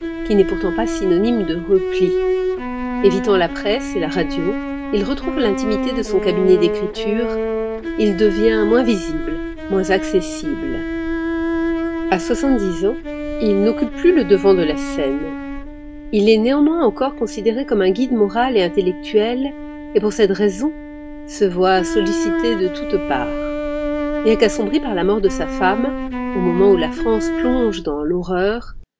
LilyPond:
\new Staff \with { instrumentName = "viola" } { \time 4/4 \tempo 4 = 69 e'2 fis'4 b4 | cis'2 c'4 gis4 | a4 e'2 dis'4 | e'2. d'4 |
cis'2 d'2~ | d'1~ | d'4 e'4 d'2~ | d'4 c'4 b4 e'4 | }